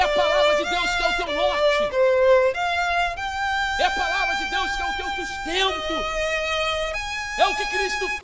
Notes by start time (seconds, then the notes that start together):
0.01 D5
0.63 F5
1.26 D5
1.91 C5
2.54 F5
3.16 G5
5.67 D#5
6.93 G#5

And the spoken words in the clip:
a palavra de Deus que é o teu norte. É a palavra de Deus que é o teu sustento. É o que Cristo